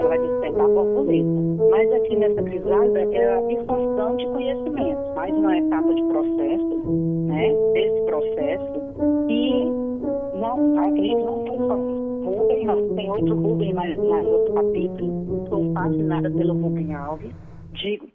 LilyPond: \new Staff \with { instrumentName = "tuba" } { \time 4/4 \tempo 4 = 114 b4 gis4 e4 a4 | gis8 fis8 gis4 ais4 b4~ | b4 cis'4 dis'4 e'4~ | e'4 e4 a2 |
cis'4 d'4 b4 cis'4 | d'4 ais4 b4. a8 | gis8 fis8 e4 fis8 gis8 a8 gis8 | fis8 f8 fis8 e8 dis4 e4 | }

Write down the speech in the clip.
ela vai despertar a borboleta. Mas aqui nessa Crisálida é a absorção de conhecimento. Mais uma etapa de processo, né? Esse processo. E não, acredito que não foi só Rubem, tem outro Rubem mais, lá em outro capítulo. Estou fascinada pelo Rubem Alves. Digo,